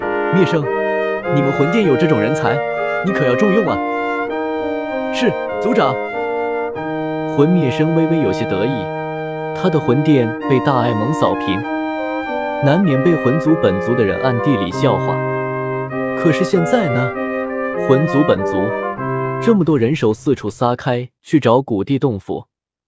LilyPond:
<<
  \new Staff \with { instrumentName = "trumpet" } { \time 4/4 \tempo 4 = 98 ais'4 dis''4 f''4 g''4 | f''4 dis''4 f''4 g''4~ | g''4 f''2 g''4~ | g''1~ |
g''4 ais''4. gis''8 g''4~ | g''4 dis''4 d''2 | c''2 dis''4 f''4 | dis''8 d''8 dis''4 d''4 c''4 | }
  \new Staff \with { instrumentName = "horn" } { \time 4/4 f'4 ais'4 c''8 d''8 dis''4 | d''4 c''4 ais'2 | c''2 ais'2~ | ais'1~ |
ais'2.~ ais'8 c''8 | d''4 c''2 b'4 | g'2 c''4 d''4 | c''2 b'4 g'4 | }
  \new Staff \with { instrumentName = "trombone" } { \time 4/4 d'4 dis'4 gis'4 ais'4~ | ais'8 gis'8 g'4 f'4 dis'4~ | dis'2 d'4 dis'4~ | dis'1~ |
dis'4 f'8 dis'16 f'4~ f'16 dis'4 | d'4 g'4 gis'4 g'8 f'8 | dis'2 g'4 gis'8 g'8~ | g'4 gis'8 f'8 d'8 dis'16 f'16 e'4 | }
  \new Staff \with { instrumentName = "tuba" } { \time 4/4 gis4 g4 f4 dis4 | ais4 c'4 d'4 dis'8 d'8 | c'8 ais8 gis4 ais4 dis4~ | dis1 |
dis'4 d'2 dis'4 | b4 c'4 f4 g4 | c2 c'4 b4 | c'4 f4 g4 c4 | }
>>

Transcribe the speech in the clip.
：“灭生，你们魂殿有这种人才，你可要重用啊！”是族长。魂灭生微微有些得意，他的魂殿被大爱蒙扫平，难免被魂族本族的人暗地里笑话。可是现在呢，魂族本族。这么多人手四处撒开去找古地洞府，